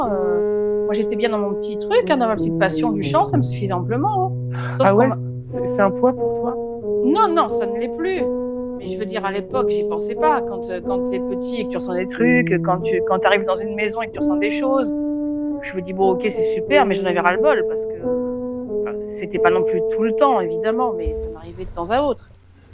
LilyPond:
\new Staff \with { instrumentName = "tuba" } { \time 4/4 \tempo 4 = 90 gis2. fis8 e8 | dis8 cis8 b,2.~ | b,16 b4 ais4 gis4 ais8.~ | ais16 b4 fis4 gis4 ais8.~ |
ais16 b2 e4 a8.~ | a4~ a16 d'2 cis'8. | b8 a8 g4 a4 b4 | gis4 a2. | }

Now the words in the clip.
euh, moi, j'étais bien dans mon petit truc, hein, dans ma petite passion du chant, ça me suffisait amplement. hein. Ah ouais, c'est un poids pour toi? Non, non, ça ne l'est plus. Mais je veux dire, à l'époque, j'y pensais pas. Quand, euh, quand tu es petit et que tu ressens des trucs, quand tu quand arrives dans une maison et que tu ressens des choses, je me dis, bon, ok, c'est super, mais j'en avais ras-le-bol parce que enfin, c'était pas non plus tout le temps, évidemment, mais ça m'arrivait de temps à autre.